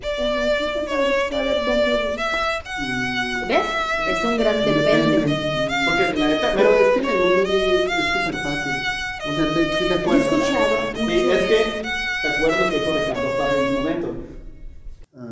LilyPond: \new Staff \with { instrumentName = "violin" } { \time 4/4 \tempo 4 = 137 d''2 cis''4 d''4~ | d''4 e''4 fis''2 | e''2 d''2 | dis''4 f''4 dis''4 b'4 |
cis''4 dis''4 f''4 fis''4~ | fis''4 dis''2 cis''4~ | cis''4 dis''2 fis''4~ | fis''8 e''8 dis''4 cis''2 | }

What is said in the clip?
Ajá, es que hay que saber, saber dónde buscar. Mm, ¿Ves? Es un gran depende. Mm, Porque la neta, me- Pero es que en el mundo gay es es súper fácil. O sea, te, si te Yo he acuerdas. escuchado mucho Sí, es eso. que te acuerdas lo que dijo Ricardo Farrell en su momento. Ah.